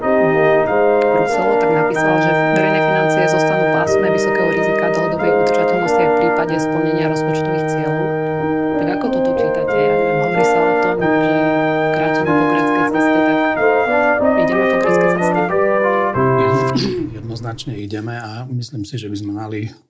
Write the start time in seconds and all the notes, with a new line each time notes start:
0.00 C4 D#4 G4 D#5
0.34 A#3
0.66 G#3 C5 F5
1.28 A#3 D4 A#4
1.92 D#3 D#4 G5
3.86 G3 D#5
5.17 G#3 C5 F5
5.81 A#3 D4 A#4
6.45 D#3 D#4 G5
8.39 D#4
8.73 D4
9.02 C4 C5
9.35 A#3
9.67 G#3 F5
10.33 A#3 D4 A#4
10.98 D#3 D#4 G5
12.25 D4 F4 G#5
12.88 D#4 G5
13.56 A3 C5 F5
13.85 B3 D4 D5
14.18 C4 D#4 D#5
14.51 G4 C5
14.82 F3 G#4 D5
15.17 D4 B4 D#5
15.34 A4 F5
15.48 G3 G4 B4 D5
15.83 F4
16.13 C3 E4 G4 C5